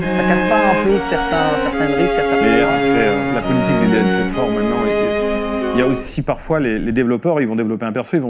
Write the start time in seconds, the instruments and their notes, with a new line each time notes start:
0.00 cello F#3, viola D#4, violin C5 G#5
0.46 cello G#3
0.85 cello A#3, viola C#4, violin A#4 F#5
1.33 cello C4
1.71 cello C#4, violin G#4 F5
2.59 cello C#3
3.41 cello F#3, violin A#4 D#5
3.87 violin F#5
4.31 cello G#3, violin G#4 D#5
5.18 viola C4
5.60 violin F#4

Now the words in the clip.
Ça casse pas un peu certains, certaines rites, certains Mais après, euh, la politique des DLC forts maintenant, il il y a aussi parfois les, les développeurs, ils vont développer un perso, ils vont